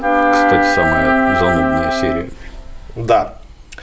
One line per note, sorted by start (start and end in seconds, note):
0.00 0.75 B3
0.00 0.76 D4
0.00 2.25 G4
0.00 0.75 F5
0.75 2.26 C4
0.75 2.28 C4
0.75 2.25 E5